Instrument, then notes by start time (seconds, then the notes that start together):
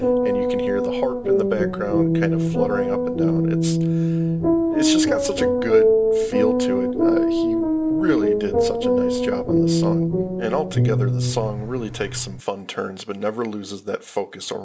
tuba
0.00 B3
1.24 G3
1.58 F#3
1.89 E3
2.54 B3
3.15 E3
4.43 E4
4.73 D#4
5.06 C#4
5.38 B3
5.67 A3
6.32 B3
6.98 E4
7.60 D#4
8.21 G#3
8.53 A#3
8.82 B3
9.48 E3
10.11 F#3
10.75 B2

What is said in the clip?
And you can hear the harp in the background kind of fluttering up and down. It's it's just got such a good feel to it. Uh, he really did such a nice job on this song. And altogether, the song really takes some fun turns, but never loses that focus or